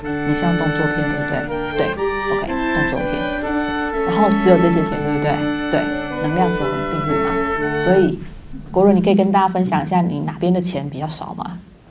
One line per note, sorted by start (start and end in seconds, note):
0.00 0.98 D3
0.00 1.96 D4
0.00 1.48 A4
0.00 1.50 F#5
0.99 1.47 D4
1.47 1.71 A#3
1.47 1.72 A#4
1.47 1.97 G5
1.71 1.95 A3
1.71 1.96 C5
1.96 2.46 G3
1.96 2.45 G4
1.96 2.45 D5
1.96 2.46 A#5
2.45 2.96 C4
2.45 2.94 E4
2.45 2.96 C5
2.45 2.95 A5
2.95 3.16 B3
2.95 3.93 D4
2.95 3.42 B4
2.95 3.44 G5
3.16 3.40 C#4
3.42 3.91 D4
3.42 6.10 A4
3.42 3.92 F#5
3.91 4.89 A3
3.91 4.91 C#4
3.91 4.90 E5
4.91 5.38 D3
4.91 7.05 D4
4.91 6.61 F#5
5.38 5.86 D4
5.87 6.10 C#4
6.10 6.35 B3
6.10 7.07 B4
6.37 6.59 A3
6.59 7.08 G3
6.59 7.59 E5
7.05 7.55 A3
7.05 7.54 C#4
7.05 8.06 A4
7.55 8.04 D3
7.55 8.05 A3
7.55 8.09 F#5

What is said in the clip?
：“你是要动作片，对不对？”“对。”“OK，动作片。” 然后只有这些钱，对不对？“对。”能量守恒定律嘛。所以国人，你可以跟大家分享一下，你哪边的钱比较少吗？